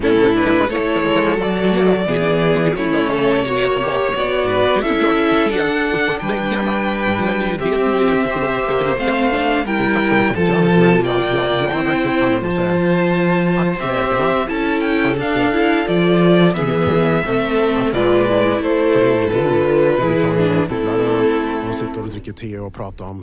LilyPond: <<
  \new Staff \with { instrumentName = "violin" } { \time 4/4 \tempo 4 = 87 a'8 b'8 cis''4 d''2 | cis''2 d''4 e''4 | fis''4 g''2 e''4~ | e''4 f''4 g''4 a''4 |
g''2 a''2 | e''4 a''8 g''8 f''4 d''4 | e''2 d''4 c''4 | b'2 a'2 | }
  \new Staff \with { instrumentName = "violin" } { \time 4/4 e'4 a'2 gis'4 | e'8 a'8 cis''4. b'8 a'4~ | a'4 b'2 g'4 | c''2 ais'4 a'4 |
d''4 c''2.~ | c''4 a'2. | gis'4 a'4 b'4 a'4~ | a'4 gis'4 e'2 | }
  \new Staff \with { instrumentName = "viola" } { \time 4/4 cis'8 d'8 e'4 fis'4 b4 | cis'4 fis'8 g'8 fis'4 e'4 | d'2. c'4 | g'4 c'8 d'8 e'4 f'4~ |
f'4 e'4 f'2 | g'4 e'4 d'8 e'8 f'4 | b4 c'4 f'8 e'4. | f'4 e'8 d'8 c'2 | }
  \new Staff \with { instrumentName = "cello" } { \time 4/4 a,4 a8 gis8 fis4 e4 | a4 ais4 b4 cis'4 | d'4 g2 c'4~ | c'8 ais8 a4 g4 f4 |
ais4 c'4 f2 | c'4 cis'4 d'4 f4 | e4 a4 gis4 a4 | d4 e4 a2 | }
>>